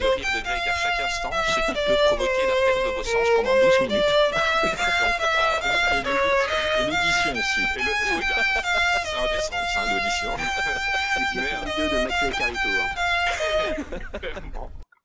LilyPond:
\new Staff \with { instrumentName = "violin" } { \time 4/4 \tempo 4 = 139 c''8 g''8 f''2 e''4 | d''4 c''2 ais'4 | c''4 d''4 e''4 f''4 | e''4 f''4 cis''4 dis''4 |
f''4 g''4 gis''4 g''4 | f''4 dis''4 f''2 | g''2. dis''4 | f''8 g''16 gis''16 g''4 f''4 dis''4 | }